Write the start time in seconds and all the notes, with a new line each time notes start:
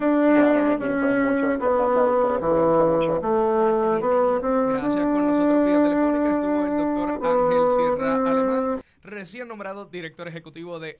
0.00 D4
0.79 C#4
1.59 B3
2.40 E3
3.21 A3
4.00 B3
4.41 C4
4.80 D4
7.20 B3
7.97 C4